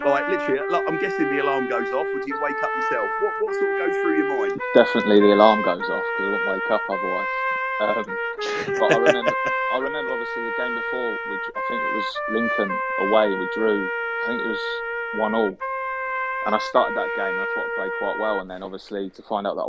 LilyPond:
\new Staff \with { instrumentName = "trumpet" } { \time 4/4 \tempo 4 = 104 d'4 g'2. | a'2 g'2 | b'4 c''4 ais'2 | c''2 ais'8 gis'8 g'4 |
c''4 ais'2. | c''4 d''4 c''4 ais'4~ | ais'2. c''4~ | c''4 ais'2. | }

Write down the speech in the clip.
Like literally, like, I'm guessing the alarm goes off, or do you wake up yourself? What what sort of goes through your mind? Definitely, the alarm goes off because I wouldn't wake up otherwise. Um, but I remember, I remember obviously the game before. We, I think it was Lincoln away. and We drew. I think it was one all, and I started that game. and I thought I played quite well, and then obviously to find out that I